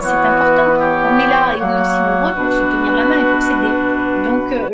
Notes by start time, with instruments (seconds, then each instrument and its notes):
0.00 bassoon E3, clarinet B3, oboe F#4, flute C#5
0.43 flute B4
0.79 oboe G4, flute C#5
1.56 bassoon F#3, clarinet A#3, oboe F#4
2.34 bassoon B2, clarinet D4, flute B4